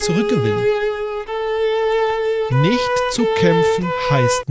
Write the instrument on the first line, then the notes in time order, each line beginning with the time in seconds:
violin
0.00 G#4
1.26 A4
2.51 B4
3.18 A4
3.82 B4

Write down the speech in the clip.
zurückgewinnen? Nicht zu kämpfen heißt